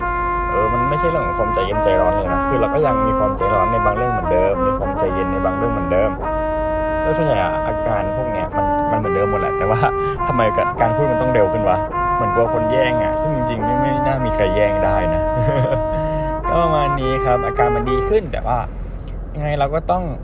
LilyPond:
\new Staff \with { instrumentName = "trombone" } { \time 4/4 \tempo 4 = 106 f'2. dis'4 | cis'4 c'4 f'4 fis'8 dis'8 | c'8 cis'16 dis'16 cis'2 dis'4~ | dis'2. d'4 |
g'2 f'4 dis'4~ | dis'4 f'4 dis'2 | d'4 dis'2.~ | dis'4 f'4 g'4 gis'8 g'8 | }